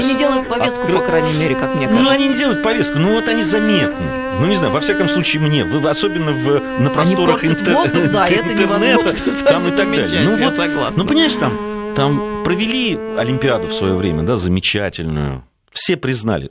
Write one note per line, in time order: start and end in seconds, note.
0.00 0.43 C4
0.46 1.33 B3
1.33 2.17 C4
2.17 3.04 D4
3.06 3.48 D#4
3.48 3.91 D4
3.91 4.78 C4
4.78 5.22 D4
5.23 6.54 D#4
6.54 7.39 C4
7.39 8.26 D4
8.27 9.14 E4
9.17 9.99 C#4
9.99 10.86 D4
10.88 12.62 G#3
12.63 14.37 A3